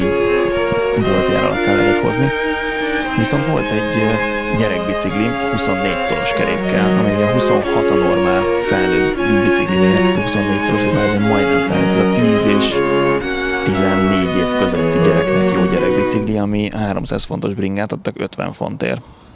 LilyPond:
<<
  \new Staff \with { instrumentName = "violin" } { \time 4/4 \tempo 4 = 118 cis''2 dis''4 f''4 | g''2. gis''4~ | gis''4 dis''4 f''2~ | f''4 dis''2 cis''4~ |
cis''4 fis''4 gis''4 ais''4 | gis''4. fis''8 f''4 dis''4~ | dis''4 cis''4 fis''4 e''4 | dis''4 cis''2 b'4 | }
  \new Staff \with { instrumentName = "violin" } { \time 4/4 gis'4 ais'4 c''4 ais'4~ | ais'2 c''2~ | c''2 cis''2~ | cis''2 c''4 gis'4 |
ais'2 cis''2~ | cis''4 c''4 gis'4 ais'4 | gis'8 fis'8 f'4 fis'2~ | fis'4 gis'4 fis'2 | }
  \new Staff \with { instrumentName = "viola" } { \time 4/4 f'4. fis'4. f'4 | dis'1~ | dis'4 gis'2. | ais'2 gis'8 fis'8 f'4~ |
f'4 fis'4 f'4 fis'8 f'8 | dis'2 cis'2 | c'4 gis4 cis'2 | b4. ais16 gis16 ais4 dis'4 | }
  \new Staff \with { instrumentName = "cello" } { \time 4/4 cis'8 c'8 ais4 c'4 d'4 | dis'4. d'8 c'8 ais8 gis4~ | gis2 cis'4. c'8 | ais8 gis8 fis4 gis4 cis'4 |
ais4 dis'4 cis'4 fis4 | gis2 cis'4 fis4 | gis4 cis4 ais2 | b4 e4 fis4 b,4 | }
>>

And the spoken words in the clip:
így boltjár alatt el lehetett hozni. Viszont volt egy gyerekbicikli 24 colos kerékkel, ami ugye 26 a normál felnőtt bicikli méret, tehát a 24 colos az már ezért majdnem felnőtt, ez a 10 és 14 év közötti gyereknek jó gyerekbicikli, ami 300 fontos bringát adtak 50 fontért.